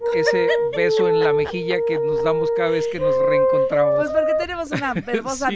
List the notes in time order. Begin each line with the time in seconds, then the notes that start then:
0.00 A#4
0.74 A4
1.50 A#4
2.97 C5
3.70 D5
4.07 D#5